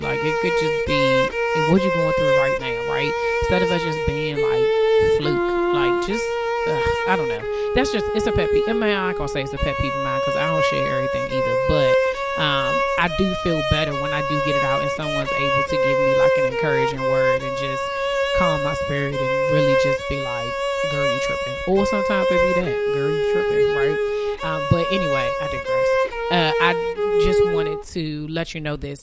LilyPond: \new Staff \with { instrumentName = "violin" } { \time 4/4 \tempo 4 = 69 ais'4 c''8 ais'8 c''4 ais'4~ | ais'4 a'4 f'4 ais'4~ | ais'8 gis'2~ gis'8 cis''4~ | cis''4 c''4 cis''4 dis''4 |
cis''4~ cis''16 dis''16 cis''8 c''4 ais'8 c''8 | cis''2 c''4 cis''4~ | cis''4 c''4 gis'2 | cis''4. c''8 ais'4 gis'4 | }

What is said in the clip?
Like it could just be what you're going through right now, right? Instead of us just being like fluke, like just Ugh, I don't know. That's just it's a pet peeve. I'm not gonna say it's a pet peeve of mine because I don't share everything either. But um, I do feel better when I do get it out and someone's able to give me like an encouraging word and just calm my spirit and really just be like, girl, you tripping. Or sometimes it be that, girl, you tripping, right? Um, but anyway, I digress. Uh, I just wanted to let you know this.